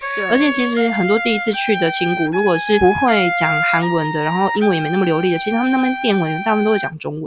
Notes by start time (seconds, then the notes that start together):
0.01 C#5
0.76 F5
1.53 G5
2.31 G#5
3.08 F5
3.81 A#5
4.60 G5